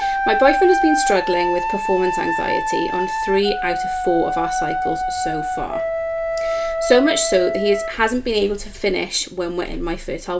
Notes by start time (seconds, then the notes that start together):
0.00 G5
1.13 A5
3.42 F#5
5.69 E5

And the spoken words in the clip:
my boyfriend has been struggling with performance anxiety on three out of four of our cycles so far. So much so that he hasn't been able to finish when we're in my fertile